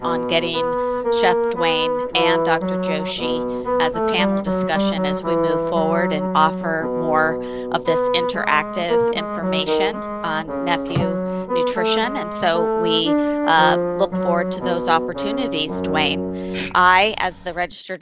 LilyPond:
\new Staff \with { instrumentName = "bassoon" } { \time 4/4 \tempo 4 = 115 b,4 b4 ais4 b4 | e4 fis4 b,4 b8 a8 | g8 fis8 g8 fis8 e4 fis4~ | fis4 b,2 b4 |
gis4 ais8 gis8 fis8 dis8 gis4 | cis4 fis4 b8 a8 gis4 | a4 d'4 f4 fis4 | b,4 cis4 fis,2 | }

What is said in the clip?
on getting Chef Duane and Dr. Joshi as a panel discussion as we move forward and offer more of this interactive information on NephU nutrition. And so we uh, look forward to those opportunities, Duane. I, as the registered